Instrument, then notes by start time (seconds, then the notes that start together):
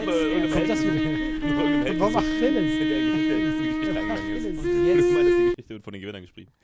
viola
0.00 D#4
1.41 D4
1.86 D#4
4.63 F4